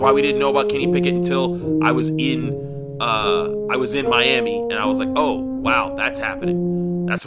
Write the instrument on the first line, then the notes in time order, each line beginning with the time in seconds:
tuba
0.00 G#3
0.80 F3
1.61 D#3
2.41 C#3
3.20 G#3
4.03 A#3
4.83 C4
5.64 C#4
6.41 F3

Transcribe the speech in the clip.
why we didn't know about Kenny Pickett until I was in uh, I was in Miami, and I was like, oh wow, that's happening. That's